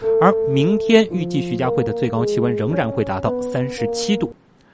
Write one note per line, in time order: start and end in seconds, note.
0.01 1.09 A3
1.10 1.62 F3
1.62 2.14 A#3
2.14 2.68 G#3
2.70 3.24 C#4
3.24 3.77 B3
3.77 4.31 A#3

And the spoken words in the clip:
而明天预计徐家汇的最高气温仍然会达到三十七度。